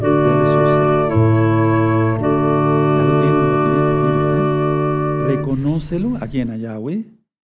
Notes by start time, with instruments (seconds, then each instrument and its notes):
0.00 tuba D3, horn A3, clarinet F#4, flute D5
1.07 clarinet E4, flute C#5
1.14 tuba A2
2.18 tuba D3, clarinet F#4, flute D5